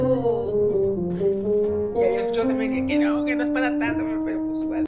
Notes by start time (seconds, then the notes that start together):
0.00 C4
0.21 A#3
0.46 G#3
0.71 G3
0.96 F3
1.19 G3
1.43 G#3
1.94 A#3
2.42 C4
2.88 D4
3.87 D#4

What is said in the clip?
Oh. Y había escuchado también que, que no, que no es para tanto, pero pues igual